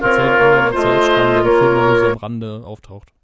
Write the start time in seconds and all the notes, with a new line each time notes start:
0.00 C4 F4 A#4 C#5
0.38 A#3
0.71 A3 F4 C5 D#5
1.43 A#3 A#4 C#5